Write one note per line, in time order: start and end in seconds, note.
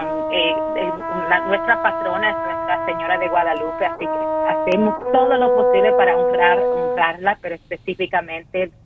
0.00 0.99 D#4
0.99 3.99 E4
4.00 5.00 D#4
5.01 7.01 B3